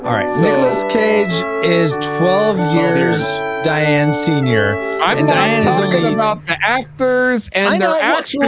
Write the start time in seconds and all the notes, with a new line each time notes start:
0.00 B3 D4 F#4 D5
0.35 A3
0.64 G3 B4 E5
1.28 A3 C#4 A4
1.90 D3 F#4 D5
2.55 D4 F#5
3.18 C#4 E4 G5
3.79 D4 F#5
4.42 A3 C#4 E5
4.77 G4
5.03 D3 A3 F#4 D5